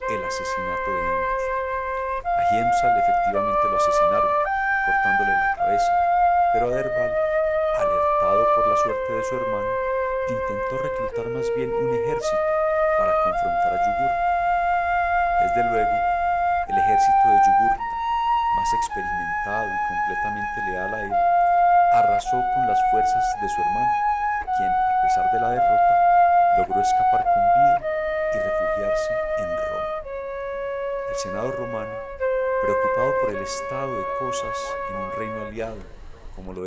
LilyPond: \new Staff \with { instrumentName = "flute" } { \time 4/4 \tempo 4 = 54 c''2 f''4 d''4 | g''4 f''4 dis''4 d''4 | c''2 ais'4 dis''4 | f''2. g''4 |
ais''4 gis''2 f''4 | fis''4 gis''4 fis''4 f''4 | fis''8 f''8 dis''2 cis''4~ | cis''4 c''4 cis''2 | }